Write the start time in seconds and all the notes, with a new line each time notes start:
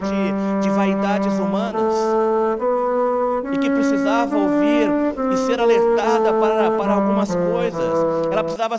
0.00 G3
1.71 A3
2.58 B3
3.42 C#4
4.28 D4
5.15 C4
5.57 A#3
6.00 A3
6.82 G3
7.27 F3
7.71 E3